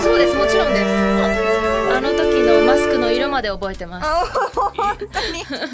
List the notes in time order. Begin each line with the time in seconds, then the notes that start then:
0.00 A#3 F4 D5
0.35 A3 G4
0.49 A4
0.67 G3 A#4 E5
1.33 A3 A4 C#5
1.71 G4
2.00 D4 F4 A4 D5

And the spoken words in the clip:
あそうです。もちろんですあの時のマスクの色まで覚えてます。本当に。